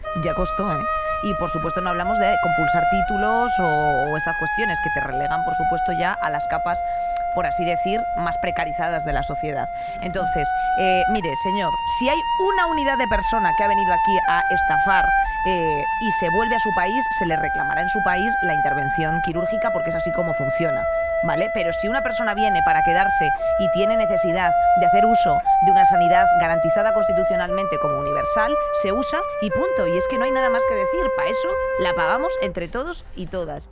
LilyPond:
\new Staff \with { instrumentName = "flute" } { \time 4/4 \tempo 4 = 59 dis''2 f''4 fis''4 | gis''4 fis''4 f''2~ | f''2 fis''4 ais''4~ | ais''4 a''4 g''4 a''4~ |
a''4 g''2 e''4~ | e''2 g''4 e''4 | f''4 g''8 f''8 e''4 d''4~ | d''4 c''2. | }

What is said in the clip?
ya costó, ¿eh? Y por supuesto no hablamos de compulsar títulos o, o estas cuestiones que te relegan, por supuesto, ya a las capas, por así decir, más precarizadas de la sociedad. Entonces, eh, mire, señor, si hay una unidad de persona que ha venido aquí a estafar eh, y se vuelve a su país, se le reclamará en su país la intervención quirúrgica porque es así como funciona, ¿vale? Pero si una persona viene para quedarse y tiene necesidad de hacer uso de una sanidad garantizada constitucionalmente como universal, se usa y punto. Y es que no hay nada más que decir. Para eso la pagamos entre todos y todas.